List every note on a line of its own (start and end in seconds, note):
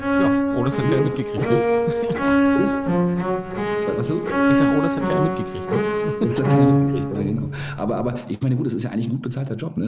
0.00 0.71 C#4
0.71 1.43 G#3
1.44 2.16 A#3
2.18 2.86 C#4
2.86 3.20 F3
3.20 3.56 F#3
3.56 4.28 G#3
4.30 5.00 C#4
5.00 5.72 F#3
5.74 6.45 G#3
6.45 7.17 C#3